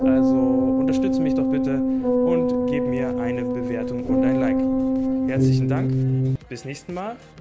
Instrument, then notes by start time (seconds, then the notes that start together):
tuba
0.00 C4
2.02 B3
4.07 C4
5.35 C3